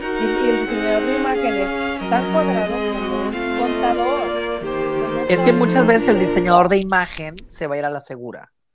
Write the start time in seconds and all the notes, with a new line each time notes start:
0.00 D#4 F#4 A#4 F#5
0.65 C4 D#4 G#4
1.32 C#4 F5
1.98 F#3 A#4 D#5
2.64 G#3 C4 G#4
3.00 F#4
3.31 A3 F4 F5
3.64 D#5
3.95 A#3 D5
4.60 D#3 G4 C5
5.29 F3 A3 F4
5.64 D#4
5.93 A#2 F3 D4 A#4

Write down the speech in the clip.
Y el, diseñador de imagen es tan cuadrado como un contador. es que muchas veces el diseñador de imagen se va a ir a la segura.